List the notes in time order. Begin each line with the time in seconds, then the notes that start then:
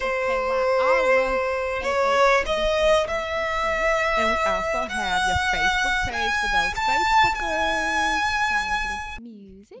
0.00 C5
1.83 C#5
2.45 D#5
3.08 E5
4.88 F#5
6.12 G#5
6.75 A5
7.34 G#5